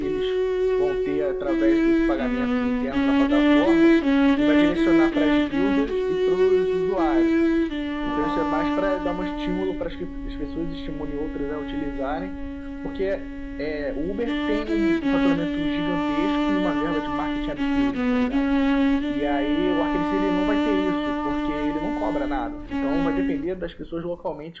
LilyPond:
\new Staff \with { instrumentName = "viola" } { \time 4/4 \tempo 4 = 82 fis'2 e'4 b4 | cis'8 d'8 e'8 cis'8 d'8 e'8 d'8 cis'8 | fis'4. e'4 d'4.~ | d'4. cis'2~ cis'8~ |
cis'2.~ cis'8 d'8 | e'8 cis'8 d'2. | cis'8 b8 cis'4 d'2~ | d'2. cis'4 | }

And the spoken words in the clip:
eles vão ter através dos pagamentos internos na plataforma e vai direcionar para as guildas e para os usuários. Então Legal. isso é mais para dar um estímulo para que as pessoas estimulem outras a utilizarem, porque é, o Uber tem um faturamento gigantesco e uma verba de marketing absurda. Verdade. E aí o Arcade City ele não vai ter isso, porque ele não cobra nada. Né? Então vai depender das pessoas localmente